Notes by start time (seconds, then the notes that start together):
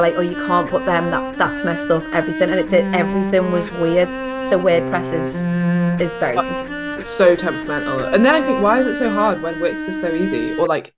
0.00 D#4
0.32 D4
0.69 C4
1.34 D4
2.00 D#4
2.68 G3
3.34 G#3
3.68 A#3
4.00 C4
4.69 C3
5.32 F3
6.00 A#3
6.33 C4
6.67 D4
7.01 A#3
7.36 D#4
7.66 D4
8.01 C4
8.65 D4
9.32 D#4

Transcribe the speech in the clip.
like, "Oh, you can't put them. That that's messed up. Everything." And it did. Everything was weird. So WordPress is is very confusing. So temperamental. And then I think, why is it so hard when Wix is so easy? Or like,